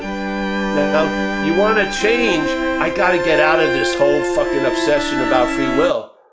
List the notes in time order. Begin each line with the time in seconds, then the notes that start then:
0.00 G3 D4 B4 G5
1.96 C4 E4 C5
2.93 F4 A5
3.48 G5
3.98 A5
4.43 E4
4.92 D4 E4 E5
5.42 C#4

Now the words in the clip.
Now, you want to change, I got to get out of this whole fucking obsession about free will.